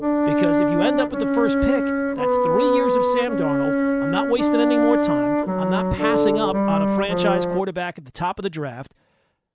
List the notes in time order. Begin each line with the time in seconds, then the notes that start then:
0.00 D4
1.12 C#4
2.16 B3
3.26 C#4
4.37 D4
5.46 F#3
5.97 D3
6.52 G3
7.08 F3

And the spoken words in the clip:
Because if you end up with the first pick, that's three years of Sam Darnold. I'm not wasting any more time. I'm not passing up on a franchise quarterback at the top of the draft.